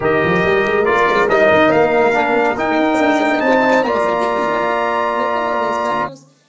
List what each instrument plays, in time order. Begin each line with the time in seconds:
0.00 tuba D#3, trombone G4, horn A#4, trumpet D#5
0.23 tuba F3
0.43 tuba G3
0.65 tuba G#3
0.85 tuba A#3, trombone F4, trumpet D5
1.09 tuba G#3
1.28 tuba G3, trombone D#4, trumpet D#5
1.50 tuba D#3
1.71 tuba A#3, trumpet F5
2.13 trombone D4
2.57 trombone D#4, tuba D#4, trumpet G5
2.98 tuba D4
3.40 tuba C4, horn C5, trumpet A5
3.83 tuba A#3, trombone F4, horn D5, trumpet A#5